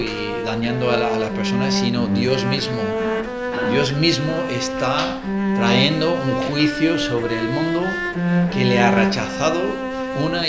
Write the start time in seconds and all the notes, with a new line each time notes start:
0.00 A#3
0.66 A3
1.29 G3
1.95 G2
2.26 G3
2.60 A3
3.24 B3
3.90 C4
5.23 G3
5.87 C4
6.51 D4
7.21 E4
7.82 F4
8.15 F3
8.53 G3
9.13 C4